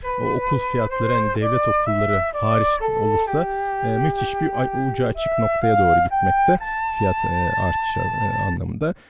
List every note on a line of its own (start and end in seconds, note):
0.03 0.89 B4
0.89 1.36 C5
1.41 1.85 D5
1.85 2.32 E5
2.33 2.80 D5
2.80 3.26 A4
3.26 5.14 G4
5.14 5.61 E5
5.61 6.08 F5
6.10 6.57 G5
6.59 8.57 A5